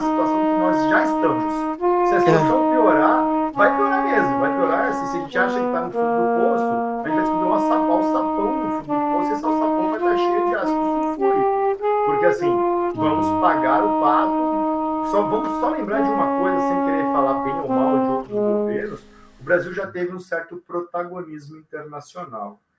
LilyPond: \new Staff \with { instrumentName = "saxophone" } { \time 4/4 \tempo 4 = 102 dis'2. f'4 | dis'2 cis'2~ | cis'4 b4 ais2 | dis'2. d'4 |
dis'4 f'4 dis'4 g'4 | gis'4 f'4 dis'2~ | dis'2. cis'4~ | cis'2 c'4 gis4 | }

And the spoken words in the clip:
situação que nós já estamos. Se a situação é. piorar, vai piorar mesmo, vai piorar. Se, se a gente acha que está no fundo do poço, a gente vai descobrir um alçapão no fundo do poço e esse alçapão vai estar tá cheio de ácido sulfúrico. Porque, assim, vamos uhum. pagar o pato. Só, vamos só lembrar de uma coisa, sem querer falar bem ou mal de outros governos: o Brasil já teve um certo protagonismo internacional.